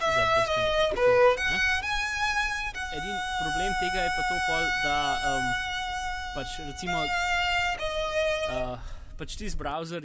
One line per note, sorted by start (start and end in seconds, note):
0.00 0.46 E5
0.46 0.92 D#5
0.96 1.37 B4
1.37 1.82 F#5
1.82 2.73 G#5
2.74 6.85 F#5
6.85 7.77 F5
7.78 8.70 D#5